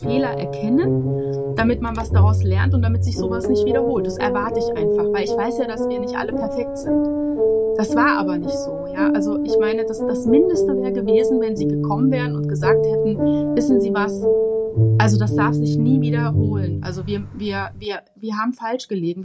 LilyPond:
\new Staff \with { instrumentName = "tuba" } { \time 4/4 \tempo 4 = 114 cis4. c8 cis4 cis,4 | fis,2 fis8 gis8 ais8 fis8 | b8 ais8 gis4 ais4 b4 | cis'4 d'4 a4 d'4 |
cis'4 d'4 a4 b8 a8 | g4 a4 d2 | a4 d'4 g4 a4 | a,4 d2 g,4 | }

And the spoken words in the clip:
Fehler erkennen, damit man was daraus lernt und damit sich sowas nicht wiederholt. Das erwarte ich einfach, weil ich weiß ja, dass wir nicht alle perfekt sind. Das war aber nicht so, ja. Also ich meine, das, das Mindeste wäre gewesen, wenn sie gekommen wären und gesagt hätten, wissen Sie was, also das darf sich nie wiederholen. Also wir, wir, wir, wir haben falsch gelegen.